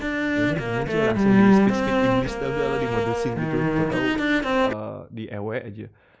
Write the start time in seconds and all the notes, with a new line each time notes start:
0.00 D4
0.58 A#3
0.87 A3
1.15 G3
1.69 C4
2.26 A#3
3.36 D#3
3.92 D#4
4.18 D4
4.43 C4